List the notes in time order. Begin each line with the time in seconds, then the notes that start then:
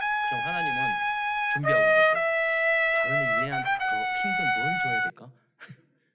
0.00 G#5
1.63 D#5
2.15 E5
3.51 F#5
3.65 G5
3.79 F#5